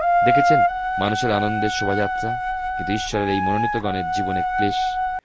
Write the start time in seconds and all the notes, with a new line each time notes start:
0.00 F5
0.67 F#5
3.11 G#5
3.82 F#5